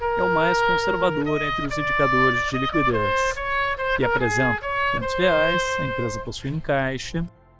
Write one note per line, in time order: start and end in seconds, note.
0.00 1.25 A#4
1.25 1.67 D#5
1.70 2.52 D5
2.52 2.72 D#5
2.72 2.92 D5
2.92 3.34 C5
3.35 3.77 C#5
3.77 3.98 C5
4.01 4.20 A#4
4.20 4.61 G#4
4.61 5.01 C#5
5.01 6.26 C5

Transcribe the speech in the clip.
é o mais conservador entre os indicadores de liquidez e apresenta quantos reais a empresa possui em caixa